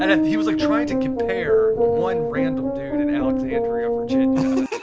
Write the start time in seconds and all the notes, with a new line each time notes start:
0.00 D#4
0.59 D4
0.89 C4
1.16 A#3
1.45 A3
1.76 A#3
2.35 C4
2.62 C#4
2.90 D4
3.20 C4
3.51 A#3
4.09 C4